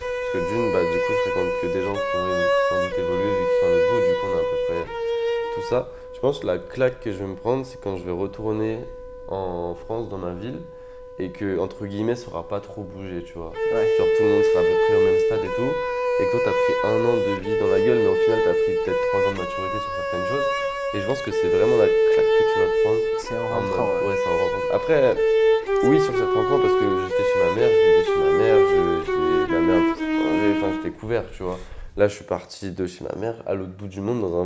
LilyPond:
\new Staff \with { instrumentName = "violin" } { \time 4/4 \tempo 4 = 62 b'2 cis''4 b'4~ | b'4 ais'4 b'2~ | b'1~ | b'2 a'2 |
b'2 a'4. b'8 | cis''2 a'2 | b'2 a'8 g'8 fis'4 | b'8 a'8 g'4 fis'8 e'8 dis'4 | }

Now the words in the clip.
Parce que d'une, bah, du coup, je fréquente que des gens qui ont sans doute évolué vu qu'ils sont à l'autre bout. Du coup, on a à peu près tout ça. Je pense que la claque que je vais me prendre, c'est quand je vais retourner en France, dans ma ville, et que, entre guillemets, ça aura pas trop bougé, tu vois. ouais. Genre, tout le monde sera à peu près au même stade et tout. Et que toi, tu as pris un an de vie dans la gueule, mais au final, tu as pris peut-être trois ans de maturité sur certaines choses. Et je pense que c'est vraiment la claque que tu vas te prendre. C'est en En rentrant. mode- ouais. ouais, c'est en rentrant. Après, oui, sur certains points, parce que j'étais chez ma mère, je vivais chez ma mère, je, ma mère me faisait manger, enfin, j'étais couvert, tu vois. Là, je suis parti de chez ma mère à l'autre bout du monde, dans un